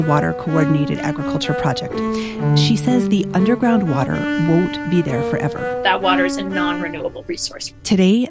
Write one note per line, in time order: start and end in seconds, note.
0.00 0.47 B3
0.47 0.94 C#4
0.94 1.18 D4
1.18 1.42 C#4
1.42 1.91 B3
1.92 2.39 A3
2.39 2.88 D3
2.88 3.36 G3
3.38 3.62 A3
3.62 3.86 B3
3.86 4.10 C#4
4.10 5.07 D4
5.08 5.55 A#3
5.55 6.01 B3
6.01 6.50 C#4
6.51 6.99 D4